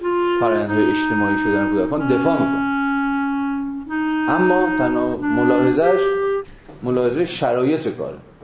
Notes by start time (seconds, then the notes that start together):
0.00 F4
0.64 D#4
1.95 C#4
3.86 D#4
5.18 D4
5.79 G4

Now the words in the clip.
فرآیندهای اجتماعی شدن کودکان دفاع می‌کنه. اما تنها ملاحظش ملاحظه شرایط کاره.